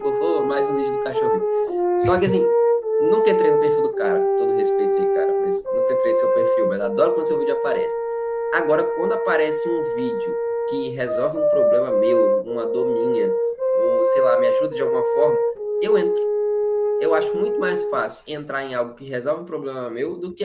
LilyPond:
\new Staff \with { instrumentName = "horn" } { \time 4/4 \tempo 4 = 106 gis'2 a'8 gis'8 f'4 | ais'4 a'2 g'4~ | g'2 c''2 | ais'1~ |
ais'2.~ ais'8 dis''8 | d''4 c''4 ais'2 | c''2 ais'4. gis'8~ | gis'1 | }